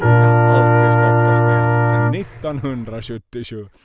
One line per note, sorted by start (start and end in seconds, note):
0.00 2.17 A#2
0.00 2.17 D4
0.00 2.14 F4
0.00 2.14 A#4